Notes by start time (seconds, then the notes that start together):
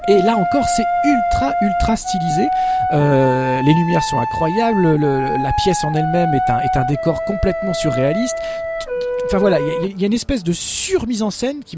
0.00 F5
2.01 F#5
2.97 A5
4.94 G#5
5.92 F#5
6.92 E5
8.87 B4